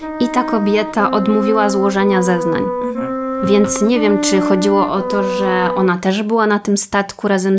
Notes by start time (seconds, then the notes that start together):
0.00 D#4
0.96 C4
1.97 B3
2.93 C4
3.93 D4
4.94 B3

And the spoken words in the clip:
i ta kobieta odmówiła złożenia zeznań. Więc nie wiem, czy chodziło o to, że ona też była na tym statku razem